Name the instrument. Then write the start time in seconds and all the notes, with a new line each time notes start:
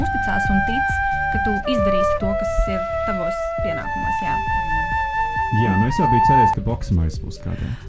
flute
0.00 G5
1.64 D5
2.19 E5
3.83 A5
5.88 A#5
6.00 A5